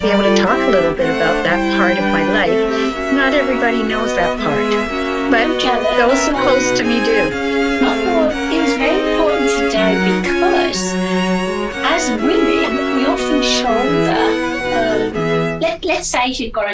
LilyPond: <<
  \new Staff \with { instrumentName = "violin" } { \time 4/4 \tempo 4 = 123 d''4 e''4 fis''4 g''4~ | g''4 e''2. | dis''4 e''2 dis''4~ | dis''8 e''8 fis''4 gis''4 f''4~ |
f''4 fis''8 f''8 dis''4 f''4 | fis''4 gis''4 ais''2 | fis''4 e''2 dis''4 | e''4 fis''2 e''4 | }
  \new Staff \with { instrumentName = "violin" } { \time 4/4 ais'8 a'8 g'4 c''2 | b'4 a'8 g'8 fis'2~ | fis'4 gis'4 fis'2 | b'8 ais'8 b'4 gis'2~ |
gis'4 ais'4. gis'4. | ais'4 cis''2.~ | cis''4 gis'4 fis'2 | gis'4 a'8 b'16 cis''16 b'8 a'8 gis'4 | }
  \new Staff \with { instrumentName = "viola" } { \time 4/4 g'8 f'8 e'8 d'8 c'8 d'8 e'4 | d'4 c'4 cis'2 | b2 cis'4 b8 ais8 | b8 cis'8 dis'2 cis'4 |
c'4 cis'4 dis'4 cis'4~ | cis'8 dis'8 f'4 fis'2 | cis'8 dis'8 e'4 cis'4 b4~ | b8 e'4. dis'4 b4 | }
  \new Staff \with { instrumentName = "cello" } { \time 4/4 g4 c'8 b8 a4 g4~ | g4 a4 ais2 | b4 gis4 ais4 b4~ | b4 b,4 c'4 cis'4 |
a4 ais4 c'4 cis'4 | fis4 cis'4 fis4. gis8 | ais8 b8 cis'4 ais4 b4 | gis8 e8 b4 b,4 e4 | }
>>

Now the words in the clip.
be able to talk a little bit about that part of my life. Not everybody knows that part, but no, Janet, those close to me do. I thought it was very important today because as women, we often shoulder, um, let, let's say you've got